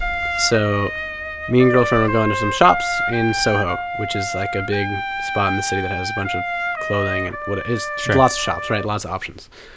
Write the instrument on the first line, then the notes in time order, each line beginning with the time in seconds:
trumpet
0.00 F5
0.51 D#5
1.58 D5
2.07 C5
2.61 F5
3.12 G5
3.67 F5
4.71 G5
6.24 F5
6.76 D#5
7.32 D5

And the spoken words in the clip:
So, me and girlfriend were going to some shops in Soho, which is like a big spot in the city that has a bunch of clothing and what it's Sure. lots of shops, right? Lots of options.